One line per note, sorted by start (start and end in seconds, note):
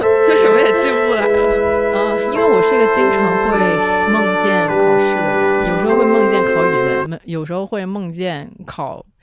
0.01 1.17 A3
0.01 1.19 A4
0.01 1.19 C5
0.01 2.34 E5
1.17 2.34 G#3
1.17 3.51 E4
1.17 2.35 B4
2.34 2.95 A3
2.34 4.68 A4
2.34 3.52 C5
2.95 3.51 G3
3.51 4.69 F#3
3.51 5.87 D4
3.51 4.67 D5
4.67 5.87 G3
4.67 6.45 G4
4.67 5.85 B4
5.87 7.05 A3
5.87 7.06 C4
5.87 7.06 C5
6.46 7.05 F#4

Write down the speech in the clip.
就什么也进不来了。嗯、因为我是一个经常会梦见考试的人，嗯有时候会梦见考语文，梦有时候会梦见考